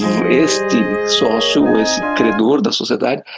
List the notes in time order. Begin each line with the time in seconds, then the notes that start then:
0.00 F3 G#4 C5 D#5
0.44 G3
0.79 G#3
1.18 A#3 C#5
1.58 C4 D#4 D#5
1.64 G#5
2.00 D4 F4